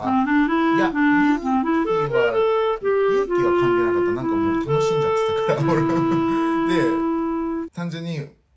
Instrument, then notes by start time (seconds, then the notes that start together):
clarinet
0.03 C4
0.25 D4
0.47 E4
0.92 D4
1.41 C4
1.63 E4
1.85 A4
2.10 A#4
2.31 A4
2.81 G4
3.26 F4
4.19 E4
4.65 A4
5.59 E4